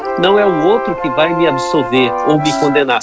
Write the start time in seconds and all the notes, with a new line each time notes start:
0.00 E4 G4 C5 G5
0.95 F4 A5
1.91 B3 D5 G5
2.36 C#4 E4 E5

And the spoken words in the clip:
não é o outro que vai me absolver ou me condenar,